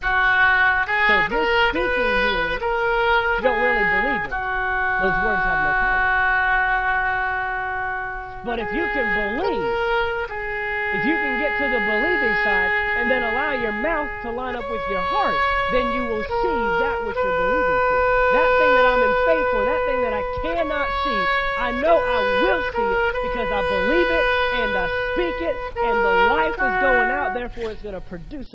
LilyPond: \new Staff \with { instrumentName = "oboe" } { \time 4/4 \tempo 4 = 70 fis'4 gis'8 ais'8 b'4 ais'4 | gis'4 fis'2.~ | fis'2 gis'4 ais'4 | gis'1~ |
gis'4 cis''2 ais'4 | b'1 | cis''4. b'4 ais'8 b'4~ | b'2 ais'4 fis'4 | }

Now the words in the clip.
So if you're speaking healing, but you don't really believe it, those words have no power. But if you can believe, if you can get to the believing side and then allow your mouth to line up with your heart, then you will see that which you're believing for. That thing that I'm in faith for, that thing that I cannot see, I know I will see it because I believe it and I speak it and the life is going out, therefore it's going to produce